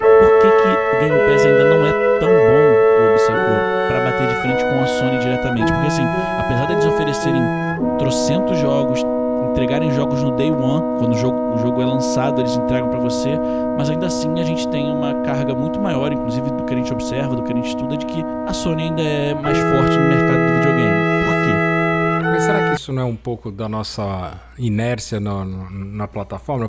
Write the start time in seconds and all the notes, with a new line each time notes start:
0.00 A3 A4 C#5 E5
1.09 G#3 B4
2.22 A3 A4 C#5
3.33 F#3 F#5
4.41 B3 D#4 B4
5.55 E3 E4 G#5
6.11 F#3
6.66 G#3
7.21 E3
7.79 B3 D#4 F#5
19.43 E3 G#4 E5
22.22 A4 F#5